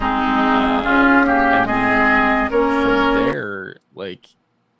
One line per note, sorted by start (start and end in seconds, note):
0.00 0.83 G#3
0.00 0.83 C4
0.00 0.82 D#4
0.00 1.66 G#4
0.83 1.24 C#4
0.83 1.64 C#4
0.83 1.26 F4
1.24 1.66 A#3
1.24 1.67 G4
1.64 2.47 G#3
1.64 2.51 C4
1.64 2.50 G#4
1.64 2.49 D#5
2.50 3.33 A#3
2.50 3.33 C#4
2.50 3.33 A#4
2.50 3.33 C#5